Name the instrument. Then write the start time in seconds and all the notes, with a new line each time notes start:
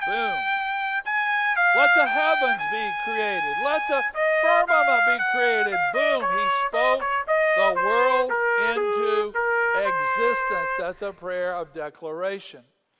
trumpet
0.00 G5
1.04 G#5
1.56 F5
2.06 G5
2.58 G#5
4.14 D#5
4.67 F5
5.18 F#5
5.71 F5
5.93 D#5
6.20 C#5
6.73 D#5
7.00 C#5
7.27 D#5
7.75 C5
8.29 A#4
8.75 G#4
9.34 A#4
9.84 C5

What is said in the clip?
Boom. Let the heavens be created. Let the firmament be created. Boom. He spoke the world into existence. That's a prayer of declaration.